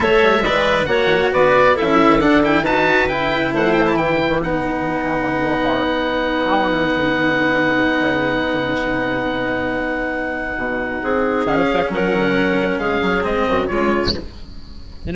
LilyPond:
<<
  \new Staff \with { instrumentName = "oboe" } { \time 4/4 \tempo 4 = 136 e''2 fis''4 d''4 | e''4 fis''8 g''8 a''4 g''4 | fis''8 g''16 a''16 g''4 fis''2~ | fis''1~ |
fis''1~ | fis''1~ | fis''2 f''4 fis''4~ | fis''4 f''4 dis''4 cis''4 | }
  \new Staff \with { instrumentName = "clarinet" } { \time 4/4 cis''4 d''4 cis''4 b'4 | a'2 b'2 | c''4 b'2.~ | b'1~ |
b'1~ | b'1~ | b'4 gis'2 ais'4~ | ais'4 gis'4. fis'8 f'4 | }
  \new Staff \with { instrumentName = "cello" } { \time 4/4 a'4 b'4 fis'2 | e'4 d'8 e'8 fis'4 e'4~ | e'2 dis'2~ | dis'1~ |
dis'1~ | dis'1~ | dis'2 cis'2~ | cis'2 c'4 gis4 | }
  \new Staff \with { instrumentName = "bassoon" } { \time 4/4 a4 gis4 ais4 b4 | cis'4 d'4 dis'4 e'4 | a4 e4 b2~ | b1~ |
b1~ | b1 | b,4 c'4 cis'4 fis4~ | fis4 gis8 fis8 gis8 fis,8 cis4 | }
>>